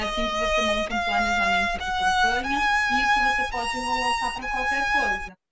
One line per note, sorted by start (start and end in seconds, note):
0.01 0.89 D#5
0.89 1.78 F5
1.79 2.43 F#5
2.43 3.51 G#5
3.51 4.39 A#5
4.42 5.29 G#5